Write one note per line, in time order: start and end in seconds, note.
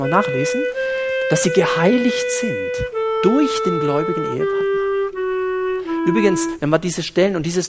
0.00 0.73 B4
0.74 1.45 C5
1.45 2.92 B4
2.92 4.37 A4
4.37 5.10 G4
5.12 5.84 F#4
5.84 6.57 E4